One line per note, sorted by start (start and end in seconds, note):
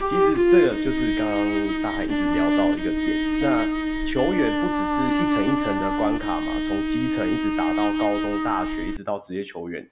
0.00 0.34 G4
0.35 0.70 F4
0.70 2.08 D#4
2.09 2.77 D4
2.77 4.15 D#4
4.15 6.20 D4
6.20 8.96 D#4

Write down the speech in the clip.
其实这个就是刚刚大汉一直聊到一个点。那球员不只是一层一层的关卡嘛，从基层一直打到高中、大学，一直到职业球员。